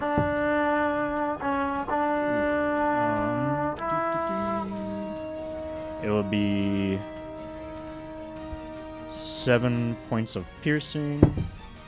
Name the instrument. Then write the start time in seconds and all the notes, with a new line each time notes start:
trombone
0.00 D4
1.40 C#4
1.89 D4
3.77 E4
4.65 D#4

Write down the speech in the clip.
Oof. Um, it will be seven points of piercing